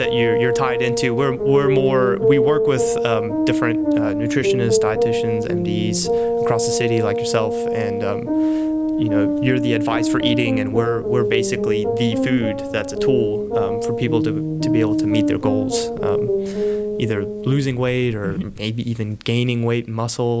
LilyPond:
\new Staff \with { instrumentName = "tuba" } { \time 4/4 \tempo 4 = 109 ais2~ ais8 gis8 g4 | a4 ais4 dis'4 d'4 | g8 a8 ais4 f4 ais4~ | ais2. dis'4~ |
dis'8 d'4. dis'8 d'8 c'8 ais8 | gis8 g8 gis8 ais8 c'8 cis'4 gis8~ | gis8 ais4 dis4 dis'4 d'8 | c'8 ais8 gis8 g8 gis2 | }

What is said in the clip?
that you're you're tied into. We're we're more we work with um, different uh, nutritionists, dietitians, MDs across the city like yourself, and um, you know you're the advice for eating, and we're we're basically the food that's a tool um, for people to to be able to meet their goals. Either losing weight or Mm-hmm. maybe even gaining weight muscle,